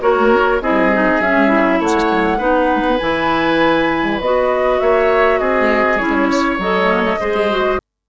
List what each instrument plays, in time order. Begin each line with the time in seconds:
0.00 bassoon A#3, clarinet F#4, oboe A#4, flute C#5
0.60 bassoon C4, clarinet E4, oboe G#4, flute D#5
0.92 clarinet D#4
1.20 bassoon C#4, clarinet C#4, flute E5
1.47 clarinet E4
1.79 bassoon A3, oboe C#5, flute F#5
2.37 bassoon B3, clarinet D#4, oboe B4
2.98 bassoon E3, clarinet E4, flute G#5
4.20 bassoon B3, clarinet F#4, flute D#5
4.79 bassoon A#3, oboe C#5, flute E5
5.38 bassoon C4, oboe G#4, flute D#5
5.97 bassoon C#4, clarinet E4, flute C#5
6.29 oboe C#5
6.58 bassoon F#3, clarinet A4, flute D#5
7.20 bassoon G#3, clarinet G#4, oboe C5
7.50 clarinet F#4